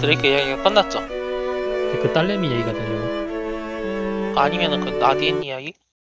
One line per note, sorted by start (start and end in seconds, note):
0.00 1.07 A#3
0.00 1.10 C#4
0.00 1.09 C#5
0.00 0.56 F#5
0.56 1.08 E5
1.07 1.62 B3
1.07 2.16 F#4
1.07 3.26 B4
1.07 2.17 D5
1.65 2.18 A3
2.16 3.27 G#3
2.16 4.34 E4
2.16 2.73 E5
2.73 3.27 D5
3.26 3.82 A3
3.26 5.43 A4
3.26 4.37 C#5
3.82 4.36 G3
4.36 4.90 F#3
4.36 4.92 D4
4.36 5.43 D5
4.92 5.43 D3
4.92 5.43 F#4